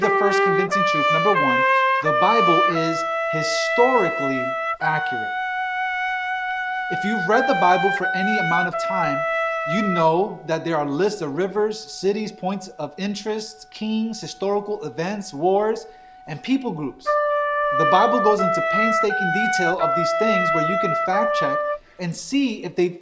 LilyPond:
\new Staff \with { instrumentName = "trumpet" } { \time 4/4 \tempo 4 = 88 g'4 d''4 c''4 d''4 | e''2. fis''4~ | fis''2~ fis''8. g''4 fis''16~ | fis''8. e''2 fis''4~ fis''16~ |
fis''1~ | fis''1~ | fis''4 d''2 e''4 | fis''4 e''2 d''4 | }